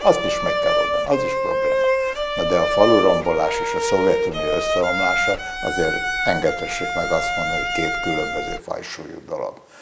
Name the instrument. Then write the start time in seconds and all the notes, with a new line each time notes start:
violin
0.00 D5
1.11 C5
2.15 D5
3.24 A#4
4.33 D#5
4.82 F5
5.38 F#5
6.45 F5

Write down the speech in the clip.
Azt is meg kell oldani, az is probléma. Na de a falurombolás és a Szovjetunió összeomlása azért engedhessék meg azt mondani, hogy két különböző fajsúlyú dolog.